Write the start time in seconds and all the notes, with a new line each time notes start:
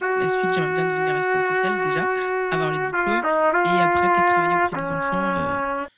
0.01 F#4
2.93 F4
3.24 D#4
3.53 F4
4.75 C#4